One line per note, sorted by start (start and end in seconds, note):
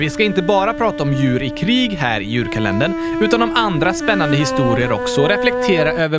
0.03 2.41 D4
2.41 3.99 E4
3.99 4.38 D4
4.38 4.78 C4
4.83 6.00 B3